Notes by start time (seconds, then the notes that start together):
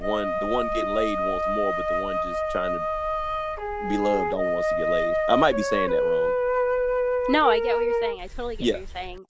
0.00 D#5
3.57 G#4
4.35 D#5
5.50 C#5
5.87 B4
7.42 A#4